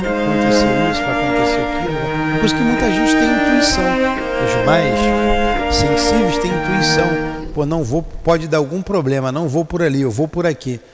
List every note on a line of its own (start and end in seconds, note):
0.00 0.95 G#3
0.00 0.93 D#4
0.00 0.92 C5
0.00 1.88 F5
0.93 1.86 A#3
0.93 1.85 D4
0.93 3.72 A#4
1.86 2.78 D#3
1.86 5.56 D#4
1.86 4.67 G5
2.80 3.25 D#4
3.25 3.70 D4
3.70 4.16 C4
3.70 5.57 C5
4.18 4.64 A#3
4.64 5.56 G#3
4.64 6.49 F5
5.56 6.49 A#3
5.56 6.46 D4
5.56 7.42 A#4
6.46 7.42 D#3
6.46 7.38 A#3
6.46 7.41 G5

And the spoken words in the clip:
acontecer isso, vai acontecer aquilo. Vai... Por isso que muita gente tem intuição. Os mais sensíveis têm intuição. Pô, não vou, pode dar algum problema, não vou por ali, eu vou por aqui.